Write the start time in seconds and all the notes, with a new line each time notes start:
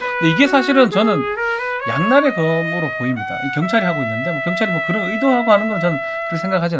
0.00 B4
0.44 F#4
0.91 G#4
1.36 A#4
1.58 B4
1.80 C#5
2.24 D#5
3.16 F#5
3.61 E5